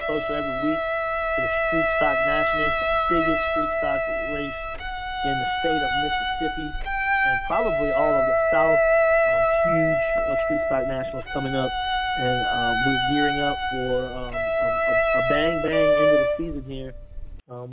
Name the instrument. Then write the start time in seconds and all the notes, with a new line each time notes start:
violin
0.00 E5
4.79 F#5
6.84 G5
7.51 E5
11.24 F#5
14.32 E5
15.71 D5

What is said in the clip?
closer every week to the Street Stock Nationals, the biggest street stock race in the state of Mississippi and probably all of the South. Um, huge uh, Street Stock Nationals coming up, and uh, we're gearing up for um, a, a bang bang end of the season here. Um,